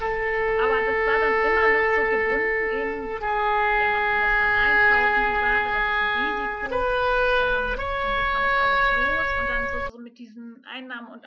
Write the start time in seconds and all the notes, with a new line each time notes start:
0.00 A4
3.20 G#4
6.70 B4
7.77 C#5